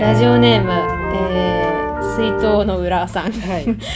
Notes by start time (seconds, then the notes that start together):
0.00 A#2 D4 F4 A#4
0.63 F3 F4 A4 C5
0.99 D#4 G4
1.28 F#3 D4 A4 D5
1.95 G3 G4 A#4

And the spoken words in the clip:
ラジオネーム、えー、水筒の裏さん。はい。